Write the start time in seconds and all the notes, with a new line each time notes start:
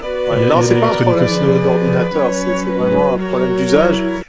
0.00 B3 F#4 B4 D5
0.55 A#4
1.06 F3 G#4 B4
2.10 F#3 C#4 C#5
2.65 B4
3.18 F#4 A#4 C#5
3.71 E4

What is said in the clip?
non, c'est pas un problème d'ordinateur, c'est vraiment mm. un problème d'usage.